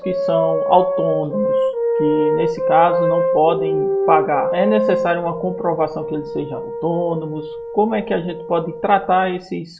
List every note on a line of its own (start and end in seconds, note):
0.00 1.29 C#5
1.30 1.73 C5
1.73 2.56 A#4
2.56 3.42 C5
3.43 4.29 G4
4.31 5.14 C5
5.14 9.43 A#4